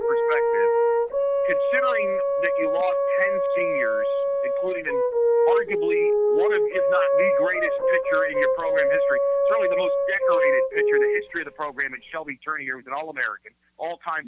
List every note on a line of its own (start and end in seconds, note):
0.00 1.07 A#4
1.10 4.85 C#5
4.87 5.12 B4
5.12 5.65 A#4
5.67 6.71 G#4
6.71 7.51 C#5
7.52 7.65 D#5
7.65 7.78 C#5
7.80 8.03 C5
8.03 8.30 C#5
8.33 8.59 C5
8.61 10.19 C#5
10.19 10.71 C5
10.71 11.25 G#4